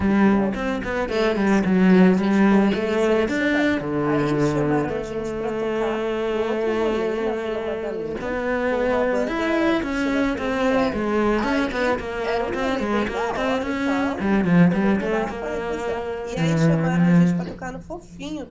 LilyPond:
\new Staff \with { instrumentName = "cello" } { \time 4/4 \tempo 4 = 110 g4 c'8 b8 a8 g8 fis4 | g4 a4 d'4 d4~ | d4 a2.~ | a2. b4~ |
b4 e'4 cis'4 c'4 | gis4 cis'8 b8 ais4 c'8 gis8 | ais8 c'8 cis'4 g8 f8 g8 a8 | ais2 e4 f4 | }